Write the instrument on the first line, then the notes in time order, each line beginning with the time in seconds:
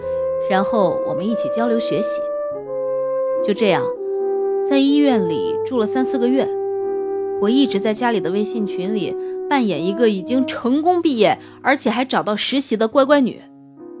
horn
0.00 C5
1.28 D5
2.65 C5
3.54 B4
3.95 G4
4.86 A4
5.73 G4
7.95 F#4
9.70 E4
10.15 D#4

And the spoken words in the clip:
然后我们一起交流学习。就这样，在医院里住了三四个月，我一直在家里的微信群里扮演一个已经成功毕业而且还找到实习的乖乖女。